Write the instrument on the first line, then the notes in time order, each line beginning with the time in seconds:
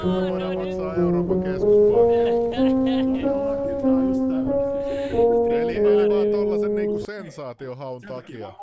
tuba
0.02 F#3
0.95 F3
1.28 F#3
1.60 G#3
1.92 A#3
2.56 C4
3.22 C#4
3.82 C4
4.46 C#4
5.12 A#3
5.74 G#3